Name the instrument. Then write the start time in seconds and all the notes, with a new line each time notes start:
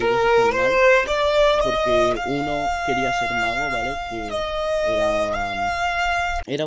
violin
0.00 A#4
0.52 C5
1.07 D5
1.60 D#5
2.15 F5
4.30 D#5
5.33 F5